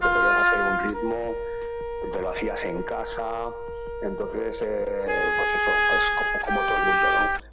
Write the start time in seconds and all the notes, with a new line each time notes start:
0.00 F4
0.92 A#4
5.06 G#4
6.46 G4